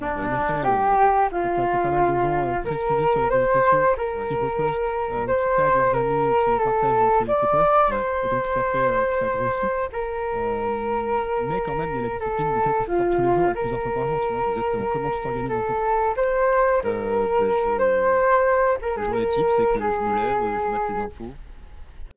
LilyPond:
\new Staff \with { instrumentName = "flute" } { \time 4/4 \tempo 4 = 91 d'4 g'4 f'2 | ais'4 c''4 ais'2 | c''4 ais'4 a'4 d''4 | c''2. ais'4~ |
ais'2~ ais'8 a'4 f'8~ | f'8 ais'2. a'8~ | a'8 c''4 ais'4. c''4~ | c''8 ais'16 gis'16 ais'4 gis'2 | }